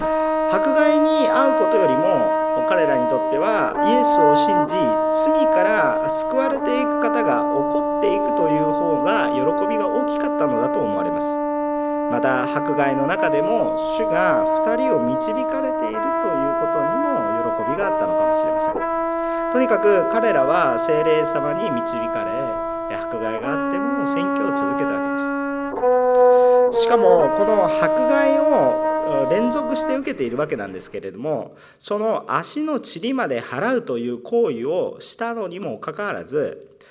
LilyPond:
\new Staff \with { instrumentName = "trombone" } { \time 4/4 \tempo 4 = 64 dis'1 | d'4 dis'2 d'4~ | d'1~ | d'2 dis'2~ |
dis'4 e'2 dis'4 | e'1~ | e'4 cis'2~ cis'8 b8~ | b8 ais8 dis'2. | }